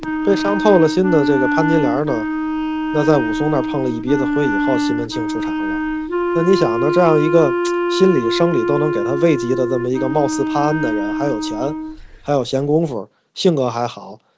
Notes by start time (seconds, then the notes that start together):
0.00 D#4
1.00 D4
2.03 D#4
4.04 D4
5.08 D#4
6.08 F4
9.90 D#4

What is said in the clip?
被伤透了心的这个潘金莲呢，那在武松那儿碰了一鼻子灰以后，西门庆出场了。那你想呢？这样一个心理生理都能给他慰藉的这么一个貌似潘安的人，还有钱，还有闲工夫，性格还好，